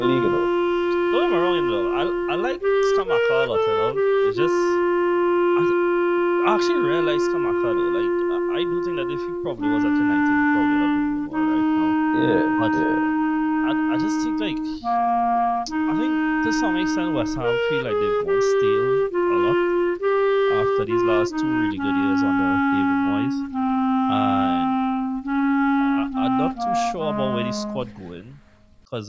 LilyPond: \new Staff \with { instrumentName = "clarinet" } { \time 4/4 \tempo 4 = 69 f'2. g'8 ais'8 | a'8 g'8 f'2.~ | f'2. d'4~ | d'4 dis'2.~ |
dis'4 ais4 dis'2 | ais'8 gis'8 g'4 f'4 g'4 | f'8 dis'8 cis'2 c'4~ | c'4 cis'4 c'8 ais8 gis4 | }